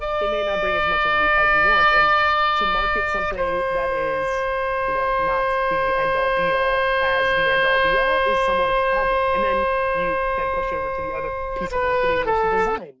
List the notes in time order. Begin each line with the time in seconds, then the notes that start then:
0.00 D5
3.36 C5
11.71 B4
12.25 A4